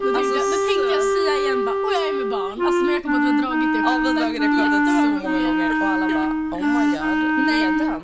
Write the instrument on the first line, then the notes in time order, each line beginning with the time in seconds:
clarinet
0.00 G4
2.56 F4
3.03 D4
3.46 D#4
4.34 D4
5.21 D#4
6.58 D4
6.97 D#4